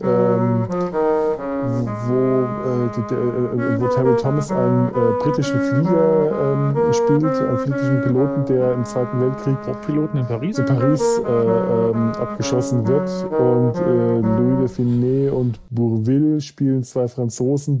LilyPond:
\new Staff \with { instrumentName = "bassoon" } { \time 4/4 \tempo 4 = 131 fis4. f8 dis4 cis4 | gis2.~ gis8. cis'16~ | cis'16 b8 ais8 gis8 fis4 b4 cis'16~ | cis'8. fis4 gis4 ais4 c'16~ |
c'8. cis'4 cis4 gis4~ gis16~ | gis2. cis'8 c'8 | ais8 gis8 fis4 gis4 cis4 | fis4 dis4 f4 fis4 | }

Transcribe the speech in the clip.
ähm, wo, äh, der, äh, wo Terry Thomas einen äh, britischen Flieger ähm, spielt, einen britischen Piloten, der im Zweiten Weltkrieg Hochpiloten in Paris? in Paris äh, ähm, abgeschossen wird und äh, Louis Define und Bourville spielen zwei Franzosen,